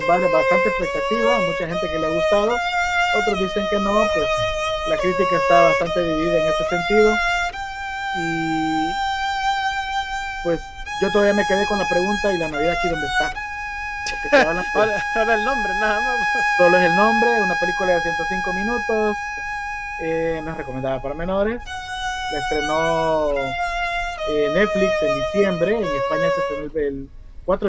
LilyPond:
\new Staff \with { instrumentName = "violin" } { \time 4/4 \tempo 4 = 72 c''4 cis''4 dis''4 f''4 | dis''2 cis''4 dis''4 | f''4 g''2.~ | g''4 gis''2 f''8 fis''8 |
gis''1~ | gis''1~ | gis''2 fis''2 | f''4 dis''2 cis''4 | }